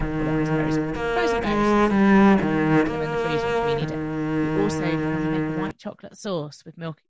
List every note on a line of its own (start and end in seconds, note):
0.00 0.94 D#3
0.95 1.42 A#3
1.44 1.90 G#3
1.90 2.38 G3
2.41 2.86 D#3
2.86 3.81 A#3
3.81 5.71 D#3